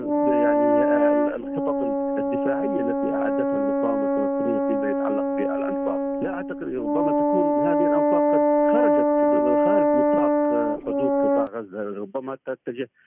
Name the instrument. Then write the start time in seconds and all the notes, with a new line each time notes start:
horn
0.00 D4
1.40 C#4
6.76 D4
10.81 C#4